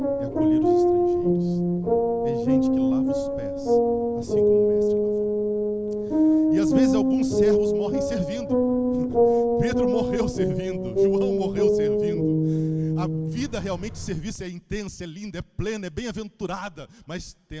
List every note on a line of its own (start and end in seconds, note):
0.00 0.30 C#4
0.35 0.62 D#4
0.62 1.23 F4
1.23 1.83 F3
1.86 2.45 A#3
2.45 3.06 C4
3.06 3.66 C#4
3.66 4.26 A#3
4.29 6.10 G#3
6.10 6.70 D#4
6.70 7.30 C4
7.31 7.91 G#3
7.91 8.49 C#4
8.49 9.10 B3
9.13 9.73 A#3
9.73 10.34 B3
10.36 10.94 F#3
10.94 11.55 G3
11.55 12.14 G#3
12.14 13.35 D#3